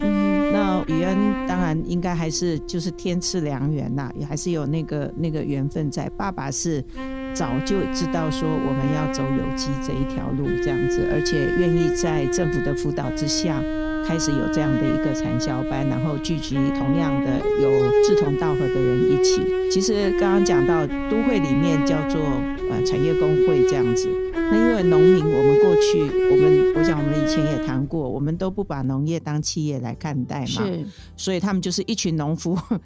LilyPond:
\new Staff \with { instrumentName = "viola" } { \time 4/4 \tempo 4 = 69 d'4 c'4 f'2~ | f'1 | c'1 | f'2. dis'4~ |
dis'2. cis'4 | gis'4 fis'2 f'4 | cis'2 fis'2 | e'8 fis'8 gis'4 fis'8. e'16 dis'4 | }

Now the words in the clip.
嗯哼，那宇恩当然应该还是就是天赐良缘呐，也还是有那个那个缘分在。爸爸是早就知道说我们要走有机这一条路这样子，而且愿意在政府的辅导之下开始有这样的一个产销班，然后聚集同样的有志同道合的人一起。其实刚刚讲到都会里面叫做呃产业工会这样子。那因为农民，我们过去，我们我想我们以前也谈过，我们都不把农业当企业来看待嘛，是，所以他们就是一群农夫